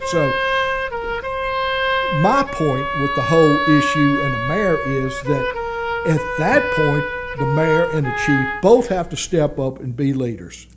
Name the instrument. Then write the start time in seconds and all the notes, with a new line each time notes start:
oboe
0.00 C5
0.91 A#4
1.22 C5
2.46 C#5
5.24 B4
5.54 A#4
6.15 B4
7.37 A#4
8.03 G#4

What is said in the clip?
So, my point with the whole issue and the mayor is that at that point, the mayor and the chief both have to step up and be leaders.